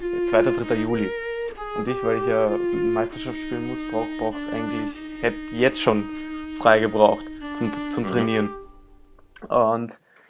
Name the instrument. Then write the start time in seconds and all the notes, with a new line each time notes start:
viola
0.00 F4
0.62 D#4
0.88 A#4
1.57 G#4
1.86 G4
2.47 F4
3.12 D#4
4.31 D4
4.94 D#4
7.40 D4
8.02 G4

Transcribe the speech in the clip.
2. 3. Juli. Und ich, weil ich ja Meisterschaft spielen muss, braucht brauch eigentlich, hätte jetzt schon frei gebraucht zum, zum Mhm. Trainieren. Und